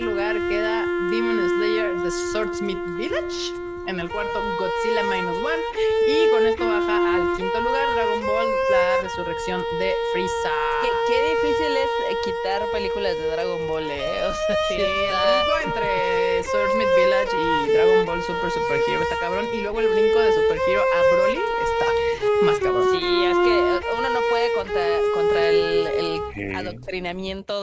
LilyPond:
\new Staff \with { instrumentName = "violin" } { \time 4/4 \tempo 4 = 73 f'1~ | f'4 ais'2 a'4 | f'4 ais'4 c''4 ais'4~ | ais'1~ |
ais'4 dis''4 d''4 ais'4 | c''4 ais'8 a'8 ais'2 | a'4 c''4 ais'4 gis'8 fis'8 | f'4 ais'4 gis'2 | }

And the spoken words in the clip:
lugar queda Demon Slayer The Swordsmith Village en el cuarto Godzilla Minus One y con esto baja al quinto lugar Dragon Ball La Resurrección de Frieza. Qué, difícil es eh, quitar películas de Dragon Ball, ¿eh? O sea, sí, el brinco entre Swordsmith Village y Dragon Ball Super Super Hero está cabrón y luego el brinco de Super Hero a Broly está más cabrón. Sí, es que eh, uno no puede contra, contra el, adoctrinamiento